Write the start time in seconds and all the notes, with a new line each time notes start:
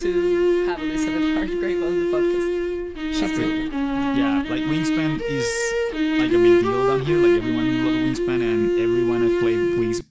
0.01 F4
0.77 D#4
1.47 F4
2.95 D#4
3.71 C#4
4.44 D#4
5.19 A#4
5.93 D#4
6.29 F4
6.63 G4
7.07 F4
7.40 D#4
8.15 F4